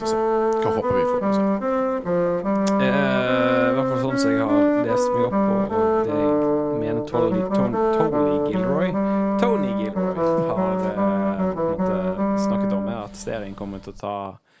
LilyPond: \new Staff \with { instrumentName = "bassoon" } { \time 4/4 \tempo 4 = 148 a2 b4 g4 | c'4 f4 g2 | c'2 cis'4 d'4 | b4 g4 a4 d4~ |
d4. e8 fis8 g8 a4 | d4 fis4 g2~ | g8 fis8 e4 fis4 g4 | fis8 e8 fis4 g2 | }